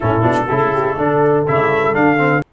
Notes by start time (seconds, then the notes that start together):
0.00 A2 C#4 E4 A4
0.22 B2 D4
0.48 C#3 E4 A4
0.73 G4
0.97 D3 D4 A4
1.47 C#3 E4 E5
1.93 D3 D4 F5
2.17 C4